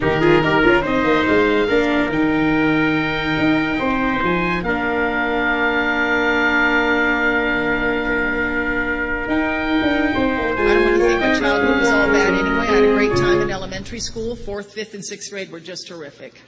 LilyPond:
<<
  \new Staff \with { instrumentName = "oboe" } { \time 4/4 \tempo 4 = 142 ais'2 dis''4 f''4~ | f''4 g''2.~ | g''2 gis''4 f''4~ | f''1~ |
f''1~ | f''2 g''2~ | g''4 gis''4 g''4 f''4~ | f''4 dis''2 cis''4 | }
  \new Staff \with { instrumentName = "trumpet" } { \time 4/4 g'8 gis'8 ais'4 c''2 | ais'1~ | ais'4 c''2 ais'4~ | ais'1~ |
ais'1~ | ais'1 | c''2 cis''8 dis''8 gis'4 | ais'2 gis'2 | }
  \new Staff \with { instrumentName = "viola" } { \time 4/4 dis'8 f'8 g'8 f'8 dis'2 | d'4 dis'2.~ | dis'2. d'4~ | d'1~ |
d'1~ | d'2 dis'2~ | dis'4 f'4. dis'8 cis'4~ | cis'2 c'4 f'4 | }
  \new Staff \with { instrumentName = "tuba" } { \time 4/4 dis4 dis'8 cis'8 c'8 ais8 gis4 | ais4 dis2. | dis'4 c'4 f4 ais4~ | ais1~ |
ais1~ | ais2 dis'4~ dis'16 d'8. | c'8 ais8 gis4 ais8 c'8 cis'8 c'8 | ais8 gis8 fis4 gis4 cis4 | }
>>